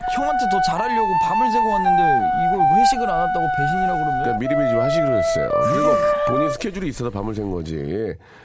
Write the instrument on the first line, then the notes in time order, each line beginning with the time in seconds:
flute
0.00 F#5
0.75 A5
1.84 G5
2.19 F#5
2.57 G5
2.93 F#5
4.43 E5
5.48 D5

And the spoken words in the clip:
형한테 더 잘하려고 밤을 새고 왔는데 이걸 회식을 안 왔다고 배신이라고 그러면 그러니까 미리미리 좀 하시기로 했어요. 그리고 본인 스케줄이 있어서 밤을 샌 거지.